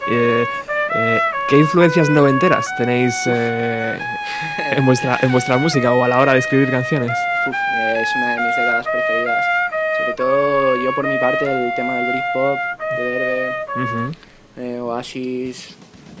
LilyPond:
\new Staff \with { instrumentName = "trumpet" } { \time 4/4 \tempo 4 = 136 cis''4. d''8 e''4 cis''4 | b'4 cis''4 fis''2~ | fis''4 gis''2. | fis''4 dis''2. |
f''4 g''4 gis''4 f''4 | dis''4 f''4 dis''4 cis''4~ | cis''4 dis''4 f''2~ | f''4 dis''2 cis''4 | }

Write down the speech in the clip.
Eh, eh, ¿Qué influencias noventeras tenéis eh, en, vuestra, en vuestra música o a la hora de escribir canciones? uf, eh, es una de mis décadas preferidas. Sobre todo yo por mi parte el tema del Britpop, de Verbe, Ujú. eh, Oasis,